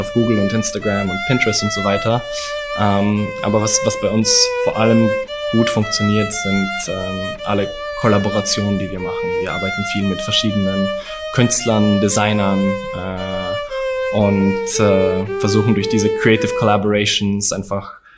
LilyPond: \new Staff \with { instrumentName = "violin" } { \time 4/4 \tempo 4 = 114 d''4. e''8 f''4 e''4 | d''2 c''2 | b'4 c''4 d''4 e''4 | f''4 dis''4 d''2~ |
d''4 ais'4 f''4 dis''4 | d''4 dis''4 f''16 d''8. c''4~ | c''4 d''4 c''4 ais'4 | a'4 g'4 a'4 b'4 | }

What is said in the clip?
auf Google und Instagram und Pinterest und so weiter. Ähm, aber was, was bei uns vor allem gut funktioniert, sind ähm, alle Kollaborationen, die wir machen. Wir arbeiten viel mit verschiedenen Künstlern, Designern äh, und äh, versuchen durch diese Creative Collaborations einfach